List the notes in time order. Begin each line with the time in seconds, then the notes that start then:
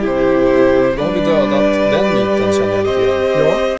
0.00 C3 E4 G4 C5
0.96 G3 D4 B4 D5
1.91 G4
2.84 C4 C5 D#5